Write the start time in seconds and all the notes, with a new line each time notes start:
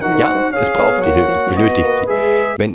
0.00 D#4 F#4 A#4 F#5
0.28 C5
0.49 C#4 G#4 C#5 F5
0.77 B3
1.01 A#3 F#4 F#5
1.55 B3 B4 D#5
1.81 A#3
2.06 G#3 G#4 E5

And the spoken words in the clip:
Hilfe. ja, es braucht, die Braucht Hilfe, sie, es ja. benötigt sie. Wenn